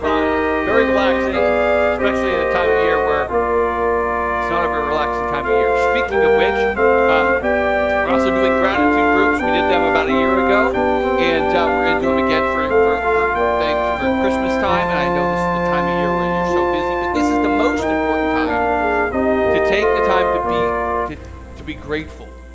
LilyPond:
<<
  \new Staff \with { instrumentName = "trumpet" } { \time 4/4 \tempo 4 = 91 dis''2 f''4 dis''4~ | dis''4 d''2.~ | d''16 f''4 g''4 f''4 g''8.~ | g''16 e''4 f''4 g''8 f''8 e''8 f''16~ |
f''16 g''4. f''8 e''4 f''8.~ | f''16 g''2 a''4.~ a''16~ | a''2 f''4 g''4 | f''4 dis''2 d''4 | }
  \new Staff \with { instrumentName = "horn" } { \time 4/4 ais'4 c''4 d''4 c''4~ | c''4 ais'2.~ | ais'16 c''4 ais'4 c''4 d''8.~ | d''16 c''4 a'4 g'4.~ g'16~ |
g'2.~ g'16 a'8.~ | a'16 d''4 c''2~ c''8.~ | c''2 ais'2~ | ais'8 gis'8 g'4 c''4 ais'4 | }
  \new Staff \with { instrumentName = "trombone" } { \time 4/4 g'2 gis'4 g'4 | fis'4 f'2.~ | f'4~ f'16 ais4 c'4 g'8.~ | g'4~ g'16 f'4 d'4 c'8.~ |
c'16 d'8 c'8 d'4 c'4. f'16~ | f'4~ f'16 e'4 f'4.~ f'16~ | f'2. dis'4 | d'4 dis'4 f'2 | }
  \new Staff \with { instrumentName = "tuba" } { \time 4/4 dis'4 c'4 b4 c'8 ais8 | a4 ais2.~ | ais16 a4 g4 a4 b8.~ | b16 c'4 d'4 b4 c'8.~ |
c'16 b2 c'4 a8.~ | a16 ais4 c'4 f4.~ f16~ | f4 f'4 d'4 dis'4 | ais4 c'8 ais8 a4 ais4 | }
>>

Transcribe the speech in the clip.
fun, very relaxing, especially at a time of year where it's not a very relaxing time of year. Speaking of which, um, we're also doing gratitude groups. We did them about a year ago, and uh, we're going to do them again for, for, for, thank you for Christmas time. And I know this is the time of year where you're so busy, but this is the most important time to take the time to be to, to be grateful